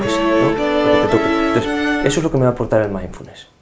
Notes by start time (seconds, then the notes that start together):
0.00 A3 E4 A4 C#5
0.57 B3 D4 D5
1.08 C#4 E4 E5
1.63 D4 F#5